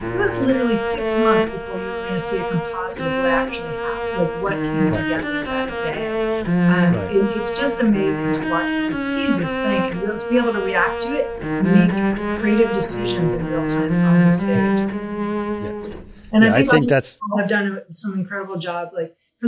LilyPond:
\new Staff \with { instrumentName = "cello" } { \time 4/4 \tempo 4 = 121 ais,4 ais4 a4 ais4~ | ais2 c'4 ais4~ | ais4 dis4 dis'8 d'8 c'8 ais8 | a4 f4 ais2 |
dis4 dis'4 cis'4 c'4 | ais2. dis8 f8 | g8 gis8 ais4 ais,4 dis4 | f4 g4 gis2 | }